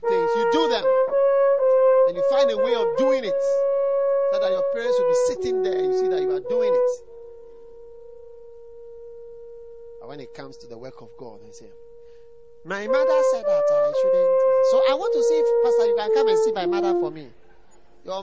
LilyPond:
\new Staff \with { instrumentName = "horn" } { \time 4/4 \tempo 4 = 112 ais'4. c''8 cis''4 c''4 | cis''8. c''16 ais'8 c''8 cis''2~ | cis''4 b'4 fis'2 | b'4 ais'2.~ |
ais'1~ | ais'1 | c''4 d''4 c''2 | ais'2 a'4 f'4 | }